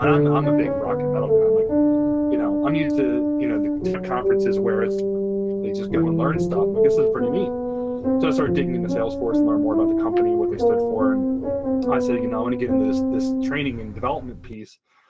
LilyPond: \new Staff \with { instrumentName = "tuba" } { \time 4/4 \tempo 4 = 142 d4 d'8 cis'8 b4 a4 | d'1~ | d'4 fis4 g2~ | g2 e4 f8 g8 |
a4 b2 c'4 | f4 cis'4 d'4 e'4 | f'4 ais4 c'4 cis'8 c'8 | b2 c'2 | }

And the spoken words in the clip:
And I'm I'm a big rock and metal guy. I'm like, mm-hmm. you know, I'm used to, you know, the tech conferences where it's they just go and learn stuff. I'm like, this is pretty neat. So I started digging into Salesforce and learn more about the company, what they stood for, and I said, you know, I want to get into this this training and development piece.